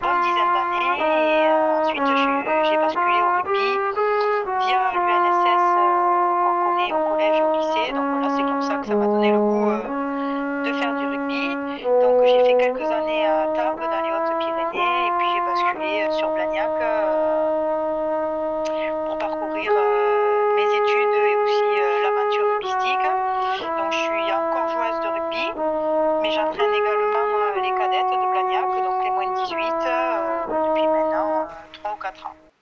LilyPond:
\new Staff \with { instrumentName = "trombone" } { \time 4/4 \tempo 4 = 61 f'4 dis'4 cis'8 dis'8 f'8 g'8 | gis'8 fis'8 f'2 dis'4 | cis'4 gis4 cis'2 | b4 dis'4 e'4 f'4 |
dis'1 | gis'2. fis'4 | e'2 dis'4 gis'4 | fis'2 e'4 dis'4 | }